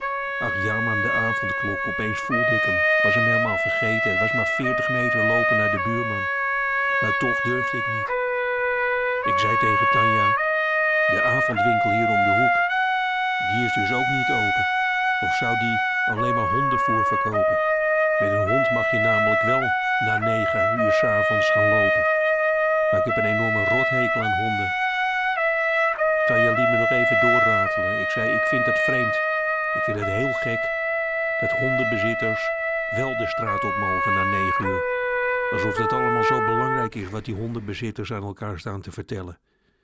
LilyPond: \new Staff \with { instrumentName = "trumpet" } { \time 4/4 \tempo 4 = 52 cis''2 dis''4 e''4 | dis''4 cis''2 b'4 | cis''4 dis''4 f''4 fis''4~ | fis''2 cis''4 dis''4 |
e''4 fis''8 e''8 dis''2 | e''4 fis''4 e''8 dis''8 e''4 | dis''2 e''2~ | e''4 cis''4 b'4 a'4 | }